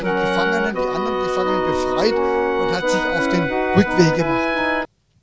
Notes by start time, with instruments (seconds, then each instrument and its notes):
0.00 bassoon F#3, saxophone C#4, clarinet A#4, oboe F#5
0.70 saxophone B3, bassoon B3, clarinet F#4, oboe D#5
1.41 saxophone D#4
2.08 bassoon A#3, saxophone C#4, oboe F#5
2.79 bassoon B3, saxophone D#4, clarinet B4
3.12 bassoon C#4, saxophone E4
3.46 bassoon D#4, saxophone F#4
3.83 bassoon B3, saxophone D#4
4.17 bassoon E4, saxophone E4, oboe G#5
4.52 saxophone D#4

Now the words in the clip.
die Gefangenen, die anderen Gefangenen befreit und hat sich auf den Rückweg gemacht.